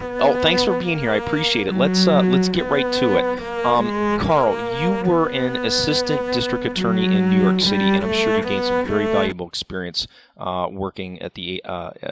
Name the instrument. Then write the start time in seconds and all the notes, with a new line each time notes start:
cello
0.00 B3
0.83 A#3
1.69 F#3
2.56 B3
3.38 A#3
3.78 G#3
4.22 A#3
5.05 B3
6.76 F#3
7.65 G3
8.01 A3
8.43 B3
8.87 A3